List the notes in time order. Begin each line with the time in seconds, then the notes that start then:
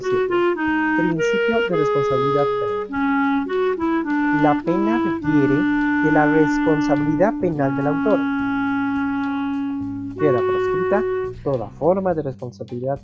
0.00 F#4
0.28 F4
0.55 D#4
1.15 A#4
1.70 G#4
2.88 C#4
3.46 F#4
3.76 E4
4.03 D4
4.63 E4
5.20 D4
7.56 C#4
10.16 F#4